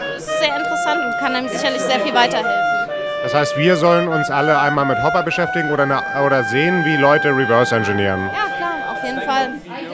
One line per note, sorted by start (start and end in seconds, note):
0.00 0.21 C#5
0.26 0.48 D#5
0.48 1.42 F5
1.42 2.38 D#5
2.42 2.87 F5
2.87 3.83 D5
3.83 4.07 D#5
4.09 4.29 F5
4.29 4.77 F#5
4.77 5.25 F5
5.29 5.76 F#5
5.76 9.60 G5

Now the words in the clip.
sehr interessant und kann einem sicherlich sehr viel weiterhelfen. Das heißt, wir sollen uns alle einmal mit Hopper beschäftigen oder, ne- oder sehen, wie Leute reverse engineeren. Ja, klar, auf jeden Fall.